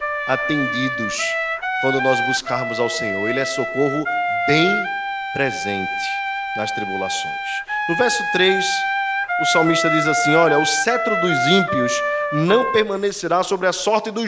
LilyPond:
\new Staff \with { instrumentName = "trumpet" } { \time 4/4 \tempo 4 = 149 d''2. e''4 | fis''4 g''4 e''2~ | e''2 f''2 | g''1~ |
g''2. gis''4~ | gis''4 g''2 f''4 | e''4 f''4 g''4 e''4 | f''4 d''2 c''4 | }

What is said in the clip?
atendidos quando nós buscarmos ao Senhor. Ele é socorro bem presente nas tribulações. No verso 3, o salmista diz assim: Olha, o cetro dos ímpios não permanecerá sobre a sorte dos